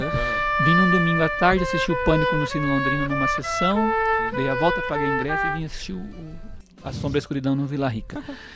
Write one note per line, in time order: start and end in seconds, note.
0.00 1.55 D5
1.56 1.87 C5
1.88 2.49 B4
2.49 3.09 C#5
3.09 3.40 D5
3.43 3.74 E5
3.74 4.32 A4
4.32 4.93 B4
4.93 5.24 A4
5.28 5.59 G4